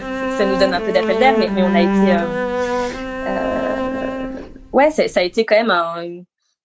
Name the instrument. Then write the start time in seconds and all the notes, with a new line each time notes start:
cello
0.00 C4
0.77 A3
1.47 G3
2.19 B3
2.92 C4